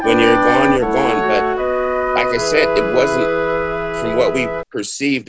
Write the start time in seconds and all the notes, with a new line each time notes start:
0.00 B3 D4 D5 G5
0.79 A3 E4 C#5 F#5
1.19 F#4
1.56 B3 B4 D#5
2.34 E3 G#4 E5